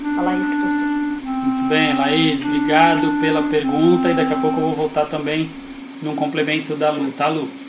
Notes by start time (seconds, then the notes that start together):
0.00 D4
1.21 C4
2.39 D4
3.59 C4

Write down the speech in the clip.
A Laís que postou. Muito bem, Laís, obrigado pela pergunta e daqui a pouco eu vou voltar também num complemento da Lu, tá Lu?